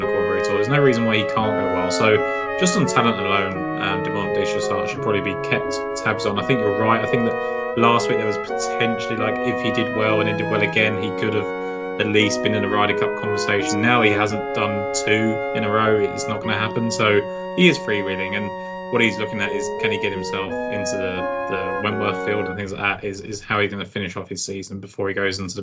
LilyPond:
<<
  \new Staff \with { instrumentName = "trumpet" } { \time 4/4 \tempo 4 = 85 dis''4 e''4 fis''4 e''8 dis''8 | e''4 dis''2 cis''4~ | cis''4 dis''2 e''4 | fis''4 dis''4~ dis''16 gis''4 fis''8.~ |
fis''4~ fis''16 dis''4 b'4 fis''8.~ | fis''16 f''2. ais''8.~ | ais''1~ | ais''4 gis''2 fis''4 | }
  \new Staff \with { instrumentName = "horn" } { \time 4/4 c''4 cis''4 dis''4 cis''4~ | cis''2 c''4 gis'4~ | gis'8 ais'8 b'2. | cis''4 b'2~ b'16 ais'8.~ |
ais'4~ ais'16 fis'4 gis'4 ais'8 c''16~ | c''16 cis''2.~ cis''8.~ | cis''1~ | cis''8 ais'8 dis''4 cis''8 b'8 ais'4 | }
  \new Staff \with { instrumentName = "trombone" } { \time 4/4 gis'2 a'4 gis'4 | a'8 gis'8 fis'8 a'8 gis'8 fis'8 e'4~ | e'4 fis'2 gis'4 | fis'2 e'8. dis'8 cis'8.~ |
cis'4~ cis'16 dis'4. f'8 fis'8.~ | fis'16 gis'2. fis'8.~ | fis'1~ | fis'2 f'4 cis'4 | }
  \new Staff \with { instrumentName = "tuba" } { \time 4/4 gis4 cis'4 c'4 cis'4 | fis4 dis4 gis4 cis4 | cis'4 b4 ais4 gis4 | ais4 b4~ b16 e4 fis8.~ |
fis4~ fis16 b4 gis4 dis'8.~ | dis'16 cis'2. fis8.~ | fis2.~ fis8 gis8 | a8 fis8 b4 cis'4 fis4 | }
>>